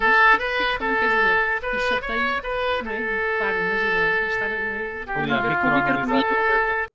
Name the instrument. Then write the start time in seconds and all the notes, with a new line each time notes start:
oboe
0.00 A4
0.39 B4
0.80 A4
1.62 B4
2.01 C#5
2.43 B4
2.85 A4
5.06 G4
5.28 F4
6.07 A4